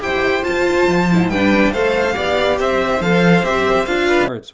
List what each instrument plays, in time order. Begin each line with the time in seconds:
0.00 cello E4, viola G4, violin C5 G5
0.42 viola F4, cello F4, violin A5
0.87 cello F3
1.10 viola E4
1.28 cello G3, viola D4, violin B4 G5
1.72 cello A3, viola A4, violin C5 F5
2.13 cello B3, viola G4, violin D5
2.59 cello C4, violin C5 E5
3.00 cello F3, viola A4, violin F5
3.43 cello C4, viola G4, violin E5
3.85 cello D4, viola F4, violin F5
4.08 violin B4